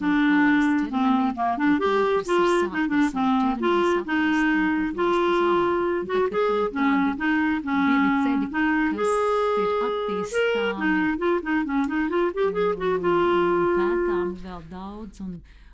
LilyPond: \new Staff \with { instrumentName = "clarinet" } { \time 4/4 \tempo 4 = 134 d'2 c'4 ais8 d'8 | g'4 f'4 dis'8 d'8 c'4 | f'4 dis'2 f'4~ | f'4. fis'8 gis'4 cis'4 |
dis'4 cis'2 dis'4 | gis'2. ais'4 | dis'4 f'8 dis'8 cis'8 dis'8 f'8 g'8 | gis'8 fis'8 f'2. | }